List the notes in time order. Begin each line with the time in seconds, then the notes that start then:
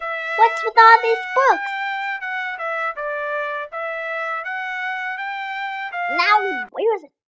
0.00 E5
0.75 F#5
1.50 G5
2.21 F#5
2.58 E5
2.96 D5
3.72 E5
4.44 F#5
5.17 G5
5.92 F5
6.27 F#5